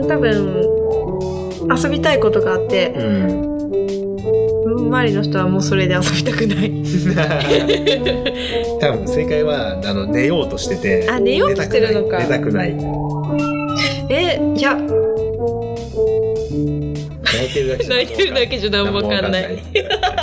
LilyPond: \new Staff \with { instrumentName = "tuba" } { \time 4/4 \tempo 4 = 113 d4 a4 fis4 e4 | a4 b8 cis'8 d'4 g4 | a4 d2.~ | d2 d'4 b4 |
ais4 b4 cis'4 d'8 cis'8 | b8 a8 g4 a4 d4~ | d4 d'4 cis'4 d'4 | a4 ais4 a4 d4 | }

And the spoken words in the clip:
ん、多分、遊びたいことがあって、うん。周りの人はもうそれで遊びたくない。多分正解はあの寝ようとしててあ、寝ようとしてるのか。寝たくないえ、いや、泣いてるだけじゃ 泣いてるだけじゃ何もわかんない